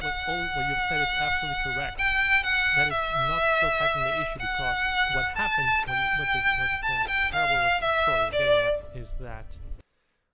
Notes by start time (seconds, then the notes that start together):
0.00 F#5
1.98 G5
2.43 F#5
2.90 E5
4.39 F#5
5.35 A5
5.86 G5
6.82 A5
7.07 G5
7.32 F5
7.81 E5
8.32 D5